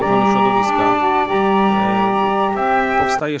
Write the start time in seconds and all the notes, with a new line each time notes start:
0.00 G3 G4 D5 A#5
0.63 D4 A5
0.98 F#4
1.25 G3 G4 A#5
2.54 C4 E5 G5